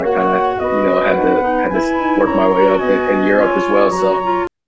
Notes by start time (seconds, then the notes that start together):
0.00 A#3 F#4 C#5 F#5
0.59 B3 B4 D#5
0.85 C#4
1.11 F#5
1.18 D#4
1.39 B3 D#4
1.68 E4 G#5
1.98 D#4
2.22 C#4 C#5 A#5
2.56 F#4
2.77 B3 D#5 G#5
3.35 C#4 F4 C#5
3.89 F#3 F#4 A#5
4.23 F4